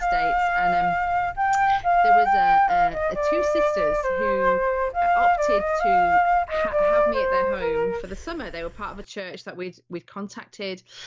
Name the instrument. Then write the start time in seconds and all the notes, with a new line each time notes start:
flute
0.00 F5
1.36 G5
1.83 F5
2.24 G5
2.68 F5
2.91 D#5
3.14 D5
4.02 C5
4.93 F5
5.37 D5
5.59 D#5
5.79 F5
6.48 D#5
6.71 D5
7.13 C5
7.60 A#4